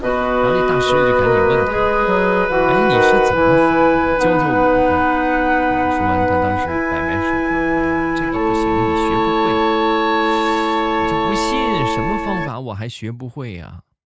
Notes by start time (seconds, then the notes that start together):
0.00 B2 F#4 B4 D#5
0.86 B3
1.23 A#3
1.65 G#3 G#4
2.06 F#3
2.49 E3 F#4 F#5
2.90 D#3
3.32 E3 E4 G#5
4.15 B3 D#4 F#5
6.66 E4 G#5
7.49 E3
8.32 A3 C#5 A5